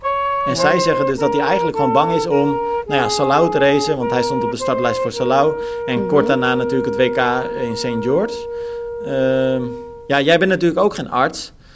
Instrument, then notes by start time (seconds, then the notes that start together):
saxophone
0.02 C#5
0.56 C5
1.17 A#4
1.71 A4
2.27 A#4
2.85 G#4
3.97 A#4
4.59 C5
5.10 A#4